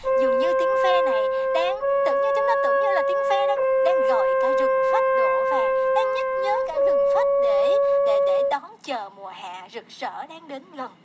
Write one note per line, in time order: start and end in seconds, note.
0.03 1.79 C5
1.79 3.57 C#5
3.57 6.70 C5
6.73 8.52 C#5